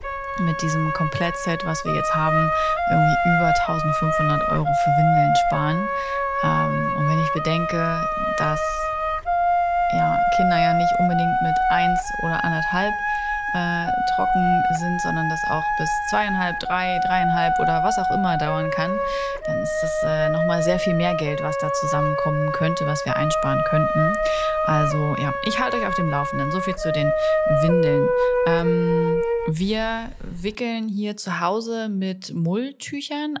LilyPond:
\new Staff \with { instrumentName = "flute" } { \time 4/4 \tempo 4 = 65 cis''2 dis''4 f''4 | dis''4 f''4 cis''2 | dis''2 f''2 | fis''4 gis''2 fis''4 |
gis''2 fis''2 | cis''4 dis''2 cis''4~ | cis''4 dis''2 cis''4~ | cis''4 dis''4 b'4 ais'4 | }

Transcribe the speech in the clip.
mit diesem Komplettset, was wir jetzt haben, irgendwie über 1500 Euro für Windeln sparen. Ähm, und wenn ich bedenke, dass ja Kinder ja nicht unbedingt mit eins oder anderthalb äh, trocken sind, sondern das auch bis zweieinhalb, drei, dreieinhalb oder was auch immer dauern kann, dann ist das äh, nochmal sehr viel mehr Geld, was da zusammenkommen könnte, was wir einsparen könnten. Also ja, ich halte euch auf dem Laufenden. So viel zu den Windeln. Ähm, wir wickeln hier zu Hause mit Mulltüchern.